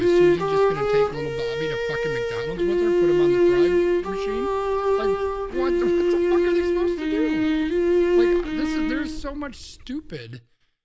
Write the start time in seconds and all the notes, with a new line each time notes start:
0.00 F4
0.39 G4
0.75 G#4
1.13 A#4
2.57 F4
4.04 G4
5.53 F4
6.97 D#4
7.70 F4
8.43 D#4